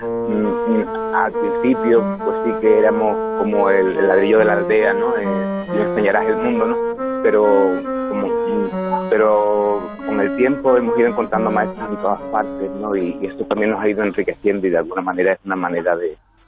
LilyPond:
\new Staff \with { instrumentName = "bassoon" } { \time 4/4 \tempo 4 = 138 ais,4 ais4 a4 ais4 | a8 g8 a4 ais4 a4 | ais4 dis4 f4 ais4 | g4 f4 a4 ais4 |
c'4 cis'4 c'4 ais4 | fis4 gis2 cis'4~ | cis'8 c'8 ais8 gis8 fis4 gis4 | cis1 | }